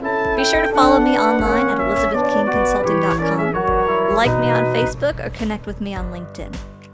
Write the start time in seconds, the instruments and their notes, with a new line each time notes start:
0.00 tuba C#4, trombone E4, horn A4, trumpet A5
0.37 trumpet G5
0.70 trombone D4, tuba D4, trumpet F#5
1.08 horn B4
1.41 tuba A#3, trombone C#4, horn C#5
1.78 trumpet E5
2.12 tuba B3, trombone D4, trumpet D5
2.46 trombone F#4, horn B4
2.82 tuba E3, trombone G4, trumpet C#5
3.18 trombone C#4, horn A#4, trumpet D5
3.37 horn G#4, trumpet E5
3.53 tuba F#3, trombone F#4, horn A#4, trumpet C#5
3.86 trombone E4
4.24 tuba B2, trombone D#4, horn F#4, trumpet B4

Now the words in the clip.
Be sure to follow me online at elizabethkingconsulting.com, like me on Facebook, or connect with me on LinkedIn.